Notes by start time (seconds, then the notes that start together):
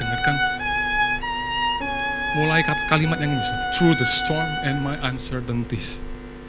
0.00 F#5
0.59 G#5
1.20 A#5
1.80 G#5
3.03 F#5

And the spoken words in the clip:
dengarkan mulai kalimat yang ini, sir. through the storm and my uncertainties.